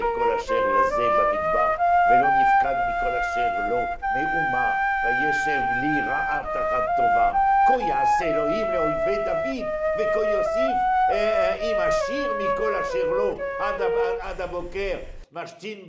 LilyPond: \new Staff \with { instrumentName = "flute" } { \time 4/4 \tempo 4 = 135 ais'4 c''4 d''4 dis''4 | f''4 g''4 f''2~ | f''4 g''2.~ | g''2~ g''8 dis''4 f''8~ |
f''8 g''4 gis''4 e''4.~ | e''4. dis''2 e''8 | fis''4 e''4 dis''4 cis''4~ | cis''4 b'4 cis''4 ais'4 | }